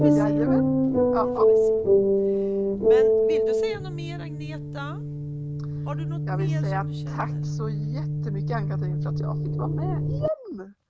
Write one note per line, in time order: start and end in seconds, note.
0.00 0.46 D4
0.46 0.92 C4
0.94 1.37 B3
1.37 1.84 A3
1.85 2.78 G3
2.83 3.72 A3
3.72 10.28 D3